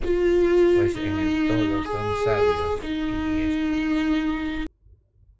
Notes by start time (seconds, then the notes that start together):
0.03 F4
0.95 D#4
1.85 G#4
2.82 D#4